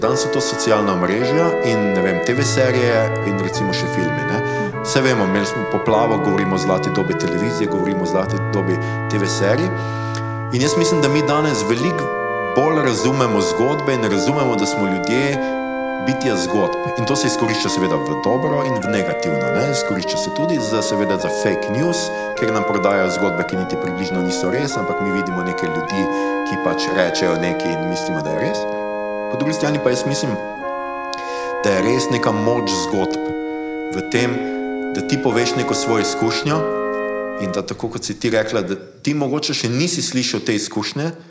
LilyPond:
<<
  \new Staff \with { instrumentName = "trumpet" } { \time 4/4 \tempo 4 = 51 a'4 e''2 d''4 | cis''4 b'4. a'4.~ | a'4 c''4 d''4 c''4 | f''4 g''4 gis''4 ais''4 |
f''4 ais''4 gis''4 f''4 | fis''4 f''8 fis''8 gis''4 g''4 | gis''2. ais''4 | fis''2 f''4 dis''4 | }
  \new Staff \with { instrumentName = "horn" } { \time 4/4 e'2 a'4. gis'8 | a'4. fis'8 gis'4 e'4~ | e'4 a'4 b'4 a'4~ | a'4 c''2 ais'8 c''8 |
d''4 dis''8 cis''8 c''2 | ais'4 gis'8 ais'8 b'8 ais'4. | c''2 cis''8 b'8 ais'4~ | ais'4 gis'2. | }
  \new Staff \with { instrumentName = "trombone" } { \time 4/4 cis'4 b4 cis'4 d'4 | e'4 fis'4 e'8 d'8 cis'4~ | cis'4 e'4 f'4 e'4 | d'4 e'4 f'2 |
ais'4 dis'2 f'8 dis'8 | cis'8 dis'8 f'2 dis'4~ | dis'2 f'2 | dis'2 cis'4 c'4 | }
  \new Staff \with { instrumentName = "tuba" } { \time 4/4 a4 gis4 a,4 b,4 | cis4 d4 e4 a,4~ | a,4 a4 gis4 a4 | d'4 c'4 f'8 dis'8 d'8 c'8 |
ais8 gis8 g4 gis4 a4 | ais8 c'8 cis'4 d'4 dis'4 | gis2 cis'4 d'4 | dis'4 c'4 cis'4 gis4 | }
>>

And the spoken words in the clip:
Danes so to socialna mreža in vem, TV serije in recimo še filmi. Uh -huh. Vse vemo, imeli smo poplavo, govorimo o zlati dobi televizije, govorimo o zlati dobi TV serij. In jaz mislim, da mi danes veliko bolj razumemo zgodbe in razumemo, da smo ljudje bitja zgodb. In to se izkorišča seveda v dobro in v negativno. Ne? Izkorišča se tudi za, seveda, za fake news, ker nam prodajajo zgodbe, ki niti približno niso res, ampak mi vidimo neke ljudi, ki pač rečejo nekaj in mislimo, da je res. Po drugi strani pa jaz mislim, da je res neka moč zgodb v tem, da ti poveš neko svojo izkušnjo in da tako kot si ti rekla, da ti mogoče še nisi slišal te izkušnje,